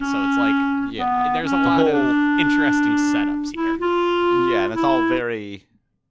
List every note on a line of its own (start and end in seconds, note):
0.00 0.92 C#4
0.97 1.43 B3
1.43 1.89 C#4
1.89 3.54 D4
3.54 3.78 E4
3.78 4.72 F4
4.72 5.19 E4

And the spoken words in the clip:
So it's like Yeah. there's a The lot whole- of interesting setups here. Yeah, and it's all very